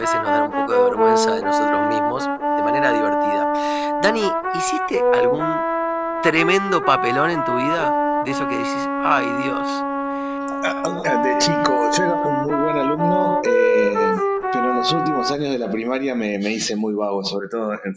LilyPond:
\new Staff \with { instrumentName = "trombone" } { \time 4/4 \tempo 4 = 125 e'8 d'8 cis'8 b8 a4 d'4~ | d'8 cis'8 d'2.~ | d'8. e'8 fis'4 b4 e'8.~ | e'4~ e'16 g'4 fis'4 e'8.~ |
e'16 d'4 cis'2~ cis'8.~ | cis'2. d'4~ | d'2 e'4 d'4 | b'4 a'8 g'8 fis'2 | }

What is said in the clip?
veces nos dan un poco de vergüenza de nosotros mismos de manera divertida. Dani, ¿hiciste algún tremendo papelón en tu vida? De eso que decís, ay Dios. Ah, de chico, yo era un muy buen alumno. Eh, pero en los últimos años de la primaria me, hice muy vago, sobre todo en